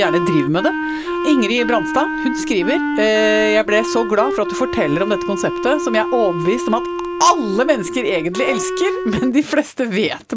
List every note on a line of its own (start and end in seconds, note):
0.00 0.50 F4
0.54 1.02 D#4
1.02 1.54 F4
1.54 2.57 D#4
2.57 3.09 D4
3.11 3.63 D#4
3.64 4.14 F4
4.14 4.39 G4
4.40 8.28 F4
8.30 9.32 F#4